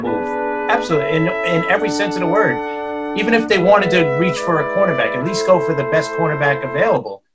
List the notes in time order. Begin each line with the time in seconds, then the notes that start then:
0.00 B3 D4 G#4 B4
0.88 C#4 E4 A4 E5
1.74 D4 F#5
3.49 G#3 B3 B4 E5
4.36 E4 D5
5.23 A3 A4 C5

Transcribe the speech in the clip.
move. Absolutely, in in every sense of the word. Even if they wanted to reach for a cornerback, at least go for the best cornerback available,